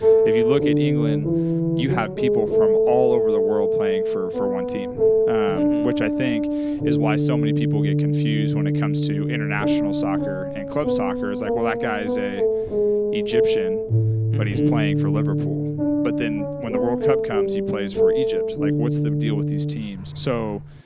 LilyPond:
\new Staff \with { instrumentName = "tuba" } { \time 4/4 \tempo 4 = 97 a4 d4 e4 fis8 gis8 | a2. b4 | a4 d'2 d4~ | d2.~ d8 d'8~ |
d'8 cis'4 b4 ais4 b8 | a8 gis4 a4 a,4 d8~ | d4. d'4 cis'8 b8 a8 | g4 a4 d2 | }